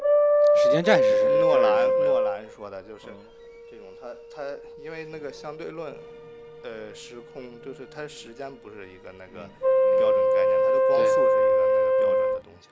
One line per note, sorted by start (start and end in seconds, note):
0.00 0.80 D5
0.83 2.41 C5
2.41 9.61 A#4
9.61 12.41 C5